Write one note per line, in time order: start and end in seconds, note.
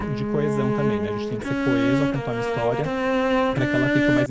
0.00 1.40 G#3
1.44 2.14 C#4
2.14 2.84 A#3
2.84 3.56 C4
3.56 4.26 D4